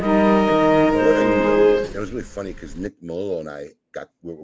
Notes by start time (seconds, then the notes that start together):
0.00 G3 D#4 A#4 D#5
0.50 D#3
0.93 G#3 C5
1.41 G#4